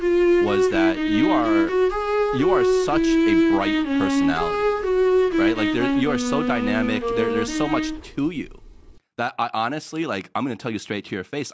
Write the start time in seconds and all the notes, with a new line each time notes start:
0.00 F4
0.47 F#4
0.73 E4
0.95 D#4
1.44 E4
1.68 F#4
1.90 G#4
2.39 F#4
2.91 E4
3.60 D#4
3.84 C#4
4.36 G#4
4.83 F#4
5.31 E4
5.55 D#4
5.77 C#4
6.04 B3
7.01 A#3
7.48 D#4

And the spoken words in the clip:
was that you are you are such a bright personality, right? Like there, you are so dynamic. There, there's so much to you that I honestly, like, I'm going to tell you straight to your face.